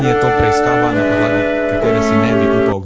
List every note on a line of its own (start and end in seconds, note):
0.00 1.82 D4
0.00 0.91 D4
0.00 0.91 A4
0.00 0.92 F#5
0.91 1.82 G#3
0.91 1.82 B4
0.91 2.73 E5
1.83 2.73 A3
1.83 2.73 C#4
1.83 2.28 A4
2.29 2.73 G4